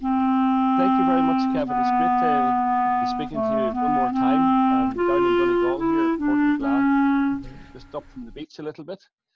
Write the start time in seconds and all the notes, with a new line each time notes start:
0.00 C4
1.64 B3
3.31 A3
3.72 B3
4.11 C4
4.95 F4
5.76 E4
6.17 D4
6.58 C#4